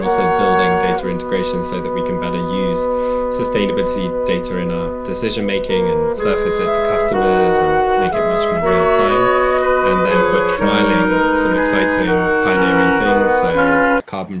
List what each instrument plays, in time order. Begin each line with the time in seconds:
0.00 bassoon A#3, clarinet F#4, oboe C#5, flute F#5
0.98 bassoon B3, oboe B4, flute D#5
5.67 bassoon A#3
6.16 bassoon G#3, clarinet G#4
6.64 flute E5
7.10 bassoon D#3, clarinet F#4, flute F#5
8.10 bassoon G#3, clarinet G#4, flute E5
8.60 bassoon A#3, clarinet F#4, oboe C#5
9.07 bassoon B3, flute D#5
9.61 oboe B4
10.07 bassoon F3, clarinet G#4, flute C#5
10.58 bassoon G3, clarinet D#4, oboe A#4
11.08 bassoon G#3, flute B4
11.55 oboe G#4
12.05 bassoon D#3, oboe F#4, flute A#4
12.52 bassoon E3, clarinet C#4
13.02 bassoon D#3, clarinet B3, flute B4
13.52 bassoon C#3, clarinet C#4, oboe F4